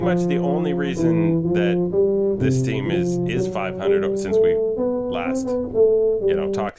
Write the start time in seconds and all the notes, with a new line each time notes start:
0.00 F3
0.95 E3
1.43 F3
1.91 G3
2.39 C3
2.85 F3
3.35 F#3
3.83 G3
4.29 A3
4.76 B3
5.24 C4
5.44 B3
5.73 A3
6.20 G3